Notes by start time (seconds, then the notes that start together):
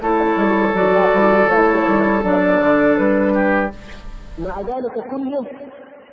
0.00 A3 E4 A4 C#5
0.35 G3
0.73 F#3 F#4 D5
1.13 G3
1.48 A3 E4 C#5
1.87 G3
2.22 F#3 D4 D5
2.60 D3
2.96 G3 B4
3.33 G4